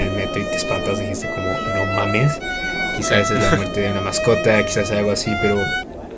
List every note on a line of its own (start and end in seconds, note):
0.00 1.18 D#5
1.21 2.40 E5
2.40 3.00 F#5
3.02 3.58 E5
3.58 5.23 D#5
5.25 5.55 F5
5.55 5.83 F#5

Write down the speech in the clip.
el metro y te espantas y dijiste como, no mames, quizás es la muerte de una mascota, quizás algo así, pero